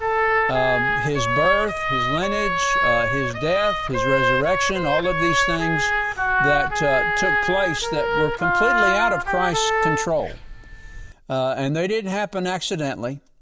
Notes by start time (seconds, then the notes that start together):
0.00 A4
0.53 G#4
1.14 C#5
1.67 D#5
2.21 C#5
3.33 D#5
3.92 C5
4.44 C#5
4.74 C5
5.03 C#5
5.59 G#4
6.16 F#4
6.70 G#4
7.81 A#4
8.39 F4
9.25 G4
9.52 A4